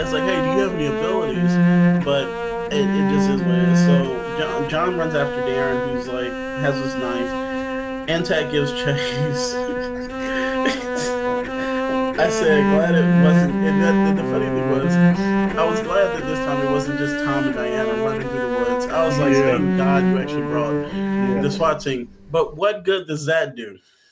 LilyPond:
\new Staff \with { instrumentName = "cello" } { \time 4/4 \tempo 4 = 89 c'4 a4 f4 ais4 | g4 f4 ais4 b4~ | b4 c'2. | b2. c'4 |
b4 c'4 a8 g8 f4 | g4 c4 f8 g8 a8 ais8 | c'4 d'4 a4 b4 | c'4 fis4 d4 g4 | }